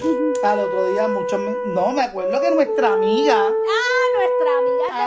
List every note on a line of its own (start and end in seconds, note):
0.00 2.11 B4
2.15 2.65 C#5
2.65 3.84 A4
3.84 4.89 B4